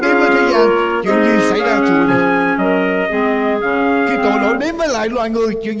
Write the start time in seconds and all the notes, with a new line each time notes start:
0.00 C#4 F4 G#4 F5
0.51 A#3 A#4 C#5
1.03 C4 D#4 G#4 D#5
1.56 C#4 F5
1.81 F#5
2.06 F3 G#5
2.57 F#3 A#4 D#5
3.09 G#3 C4 G#4
3.60 C#3 C#4 F5
4.13 C4